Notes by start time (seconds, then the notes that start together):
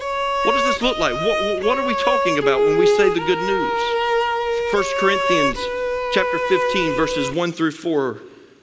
0.00 C#5
0.81 D#5
1.62 C#5
2.40 G#4
3.18 A#4
4.75 C#5
5.54 B4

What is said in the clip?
What does this look like? What, what are we talking about when we say the good news? 1 Corinthians chapter 15 verses 1 through 4